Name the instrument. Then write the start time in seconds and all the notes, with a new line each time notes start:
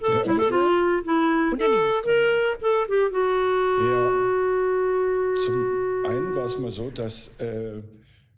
clarinet
0.00 A4
0.25 E4
0.37 A4
0.50 F4
1.03 E4
1.56 A4
2.03 A#4
2.61 A4
2.87 G4
3.10 F#4